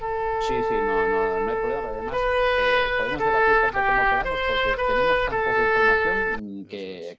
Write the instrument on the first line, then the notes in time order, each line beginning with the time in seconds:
oboe
0.00 A4
2.12 B4
3.19 A4
3.73 G4
4.24 C5
4.77 B4
5.31 A4